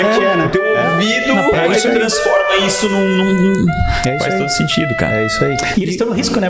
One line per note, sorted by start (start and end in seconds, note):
0.00 0.51 C#5
0.52 1.03 D5
1.03 1.54 E5
1.54 2.06 F#5
2.10 2.60 D5
2.60 3.64 B4
3.66 4.70 F5
4.70 5.48 E5
5.48 5.74 F5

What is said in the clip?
é, né? o teu ouvido aí é isso tu aí. transforma isso num... num- É isso Faz aí. todo sentido, cara. É isso aí. E eles estão no risco, né?